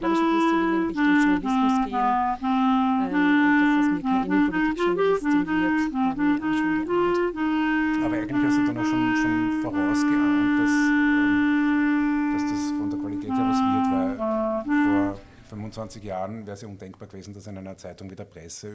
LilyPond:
\new Staff \with { instrumentName = "clarinet" } { \time 4/4 \tempo 4 = 127 e'2 d'4 c'4 | b4 c'4. d'4.~ | d'8 c'8 d'8 dis'8 f'8 g'8 d'8 dis'8~ | dis'8 c'8 d'8 dis'4 f'4 dis'8~ |
dis'4. d'4 dis'4.~ | dis'8 d'2.~ d'8~ | d'1 | c'2 a4 d'4 | }